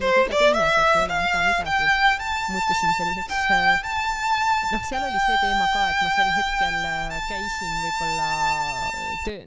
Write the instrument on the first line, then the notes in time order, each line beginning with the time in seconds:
violin
0.00 C5
0.31 D5
0.53 E5
1.08 F5
1.65 G5
2.19 A5
3.29 G5
3.83 A5
4.92 G5
7.10 A5